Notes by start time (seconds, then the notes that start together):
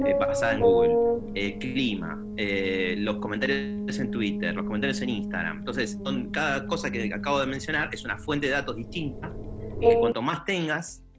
0.00 C#4
0.60 A#3
1.17 G#3
9.82 A#3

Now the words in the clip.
basada en Google, el clima, eh, los comentarios en Twitter, los comentarios en Instagram. Entonces, cada cosa que acabo de mencionar es una fuente de datos distinta, que cuanto más tengas,